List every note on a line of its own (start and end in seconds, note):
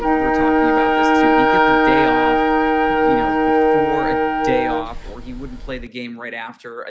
0.00 4.85 D#4
0.00 2.89 D#4
0.00 4.84 A#4
0.00 4.87 G5
2.89 4.83 D#3